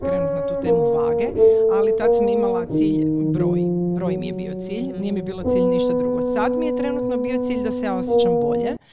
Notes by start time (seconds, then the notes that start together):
0.01 C#4
0.65 A#3
1.36 A3
2.00 A#3
2.70 D#3
3.37 F3
4.04 F#3
5.44 B3
8.07 A#3